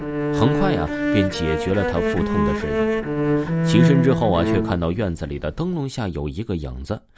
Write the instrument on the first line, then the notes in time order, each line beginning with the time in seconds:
cello
0.00 D3
0.87 D4
1.31 A#3
1.75 B3
1.95 A3
2.18 G#3
2.60 A3
3.04 D3
3.46 E3
4.32 A2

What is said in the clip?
很快呀，便解决了他腹痛的事情。起身之后啊，却看到院子里的灯笼下有一个影子，